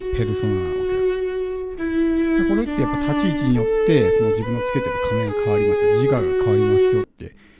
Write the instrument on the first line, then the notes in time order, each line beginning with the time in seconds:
viola
0.00 F#4
1.77 E4
2.65 D4
3.54 A4
4.41 B4
5.28 G#4
6.17 F#4